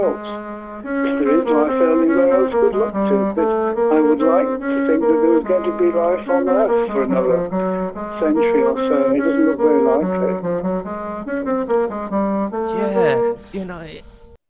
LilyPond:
\new Staff \with { instrumentName = "bassoon" } { \time 4/4 \tempo 4 = 144 gis2 cis'4 c'8 ais8 | c'4 cis'8 c'8 ais8 gis8 g4 | a4 ais4 c'4 cis'4 | ais4 gis2 cis'8 c'8 |
ais8 gis8 fis8 f8 fis4 gis4 | ais4 c'4 cis'4 ais4 | fis4 f8 fis8 gis4 cis'8 c'8 | ais8 gis8 g4 a4 ais4 | }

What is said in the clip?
else. If there is life anywhere else, good luck to it. But I would like to think that there was going to be life on Earth for another century or so. It doesn't look very likely. Yeah, you know, it,